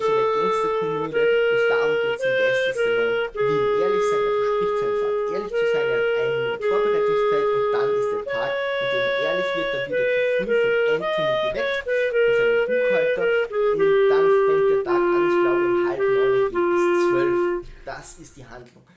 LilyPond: \new Staff \with { instrumentName = "clarinet" } { \time 4/4 \tempo 4 = 109 a'2 ais'2 | c''4 ais'4 gis'2~ | gis'2 ais'2 | gis'2. cis''4~ |
cis''2 b'4 ais'4 | dis''4 cis''8 b'8 ais'4 b'4 | ais'8 gis'8 g'2 f'4~ | f'4 g'4 f'2 | }